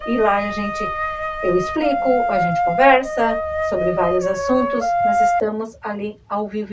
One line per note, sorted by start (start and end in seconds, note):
0.00 1.80 D#5
1.80 3.00 F5
3.01 4.21 D#5
4.21 4.80 C#5
4.80 5.40 F5